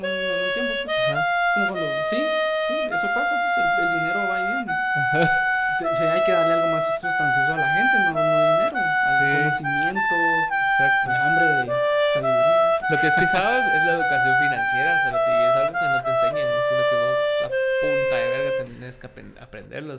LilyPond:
\new Staff \with { instrumentName = "clarinet" } { \time 4/4 \tempo 4 = 103 cis''4. dis''8 f''4 dis''4~ | dis''4 f''2. | fis''2 e''2 | fis''4 g''4 e''4 fis''4~ |
fis''8 g''8 a''4 g''4 fis''4 | d''4 e''4 fis''4 g''4 | fis''4 g''4 e''4 f''8 e''8 | d''2 c''2 | }